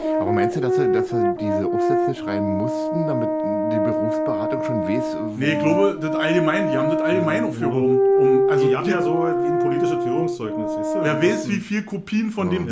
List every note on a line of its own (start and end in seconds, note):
0.00 0.25 D#4
0.25 0.52 F4
0.54 1.08 F#4
1.08 1.35 F4
1.35 1.62 D#4
1.62 2.14 F4
2.14 5.38 D#4
5.40 5.94 D4
5.94 7.56 D#4
7.60 7.72 F4
7.72 8.80 G4
8.80 10.41 F4
10.41 11.49 D#4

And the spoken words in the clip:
Aber meinst du, dass sie, dass sie diese Aufsätze schreiben mussten, damit die Berufsberatung schon weiß? Nee, ich glaube, das allgemein, die haben das allgemein aufgehoben. Um, also Die hat die- ja so wie ein politisches Führungszeugnis, siehst du? Wer weiß, wie viel Kopien von dem Ja.